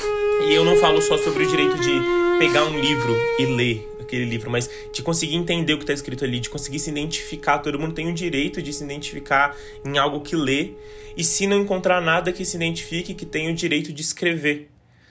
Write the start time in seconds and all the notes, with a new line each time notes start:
0.00 G#4
1.35 F#4
1.78 F4
2.71 A#4
3.60 G#4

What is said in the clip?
E eu não falo só sobre o direito de pegar um livro e ler aquele livro, mas de conseguir entender o que está escrito ali, de conseguir se identificar. Todo mundo tem o direito de se identificar em algo que lê. E se não encontrar nada que se identifique, que tem o direito de escrever